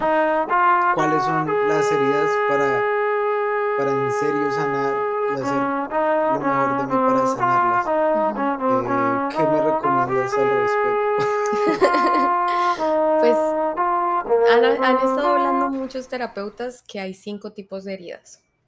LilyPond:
\new Staff \with { instrumentName = "trombone" } { \time 4/4 \tempo 4 = 122 dis'4 f'4 fis'4 gis'4~ | gis'1~ | gis'2. cis'4 | dis'4 cis'4 c'4 f'4 |
dis'4 cis'8 c'8 cis'4 dis'4 | f'8 g'8 gis'2. | f'2 dis'2 | f'4 ais4 c'4 f'4 | }